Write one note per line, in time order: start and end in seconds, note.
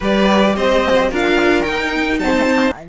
0.00 0.56 G3
0.00 1.11 G4
0.00 0.55 B4
0.00 0.56 D5
0.56 1.11 C4
0.56 1.10 C5
0.56 1.11 D#5
1.10 1.64 D4
1.10 1.65 F4
1.10 2.20 A#4
1.10 1.62 F5
1.62 2.72 D#4
1.62 2.20 D#4
1.62 2.17 G5
2.19 2.72 C4
2.19 2.72 C5
2.19 2.72 A5